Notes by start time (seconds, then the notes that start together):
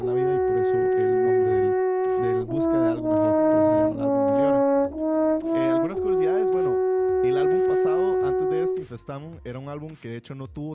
0.00 F#4
2.48 E4
2.95 D#4
3.92 C#4
4.91 D#4
5.40 E4
5.92 F#4